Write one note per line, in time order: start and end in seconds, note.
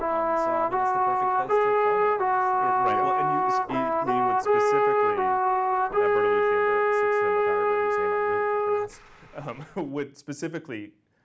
0.00 0.71 E4
0.71 1.45 F#4
1.48 2.19 G#4
2.19 3.67 F#4
3.72 4.06 E4
4.06 4.43 F#4
4.45 5.17 G#4
5.17 5.91 F#4
5.93 8.89 G#4